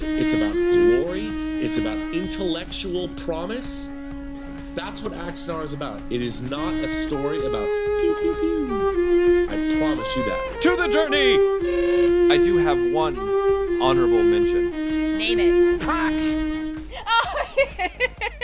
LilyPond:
\new Staff \with { instrumentName = "viola" } { \time 4/4 \tempo 4 = 114 dis'4 f'4 dis'2~ | dis'4 cis'2.~ | cis'1~ | cis'8 dis'4 gis'2~ gis'8~ |
gis'8 g'8 f'4 dis'4 c''4 | ais'8 gis'8 g'4 f'2~ | f'4 g'4 f'2 | dis'4 f'4 dis'2 | }